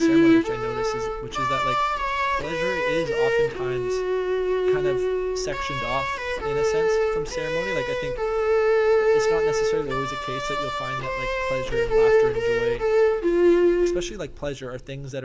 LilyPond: \new Staff \with { instrumentName = "viola" } { \time 4/4 \tempo 4 = 136 e'4 a'2 d''4~ | d''8 cis''4 b'4. ais'4 | fis'1~ | fis'8 cis''4. b'8 a'4.~ |
a'8 b'2 a'4.~ | a'2~ a'8 d''4.~ | d''4 c''4. ais'8 a'4 | ais'4 a'4 f'2 | }